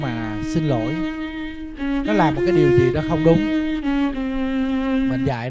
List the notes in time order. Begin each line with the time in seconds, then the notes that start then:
0.00 D#4
1.78 C#4
2.05 D#4
2.36 F4
2.96 D#4
3.82 C#4
4.13 C4